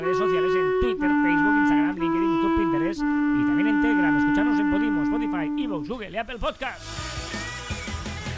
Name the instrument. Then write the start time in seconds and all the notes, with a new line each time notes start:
clarinet
0.00 F#4
0.96 D4
1.96 E4
2.95 D4